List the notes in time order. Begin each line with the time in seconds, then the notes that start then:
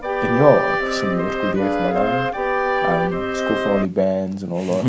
0.00 B3 G4 D5 G5
0.78 C4 D#5
1.17 C5
1.55 D4 G#4 B4 F5
1.92 C4 C5
2.32 B3 G4 D5 G5
3.10 C4 C5 D#5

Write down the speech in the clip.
en ja, ek was in Hoërskool DF Malan. Ehm um, skool van al die bands en al daai Hm.